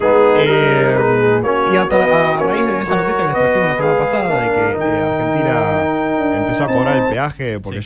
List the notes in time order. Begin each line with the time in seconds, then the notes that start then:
0.00 G#3 B3 D#4 G#4
0.45 G3 D#4 A#4
0.94 G#3 B4
1.19 G#4
1.42 A#3 C#4 F#4 C#5
1.89 B3 D#5
2.37 A#3 C#4 C#5
2.86 F#3 F#4 A#4
3.29 B3 B4 D#5
3.78 G#3 G#4 F5
4.27 A#3 D4 A#4
4.72 D#3 D#4
4.79 G5
5.71 D#4
6.18 D4
6.67 C4 C5 A5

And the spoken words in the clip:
Em, y a raíz de esa noticia que les trajimos la semana pasada, de que eh, Argentina empezó a cobrar el peaje, porque Sí.